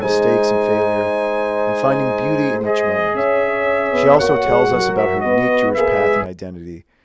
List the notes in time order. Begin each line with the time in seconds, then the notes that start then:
0.00 G#3 D#4 C5 G#5
2.64 G#4 D#5
3.14 C#4 C#5 E5
3.92 B3
4.18 A#3 F#4 F#5
4.45 G#3
4.70 F#3 A#4
4.97 E5
5.20 B3 B4 D#5
5.73 A#3 G#4 E5
5.96 G#3